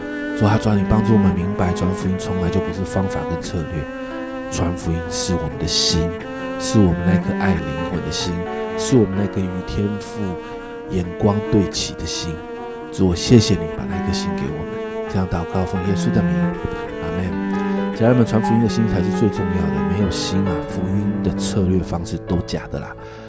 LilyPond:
\new Staff \with { instrumentName = "cello" } { \time 4/4 \tempo 4 = 87 d'4 g4 gis4 a4 | b4 c'2 b4 | a4 c'4 f8 g8 c'8 ais8 | a4 ais2. |
a4 ais2 a4 | g4 a4 ais4 f4 | ais8 a8 g4 a8 g8 fis4 | g4 d4 g,2 | }